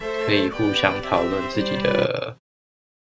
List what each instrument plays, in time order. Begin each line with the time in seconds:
0.00 cello A3, viola A4, violin C5 E5
0.49 cello B3, viola G4, violin D5 G5
1.02 cello C4, violin E5
1.30 violin C5
1.54 cello G3, violin D5
1.82 viola F4, violin B4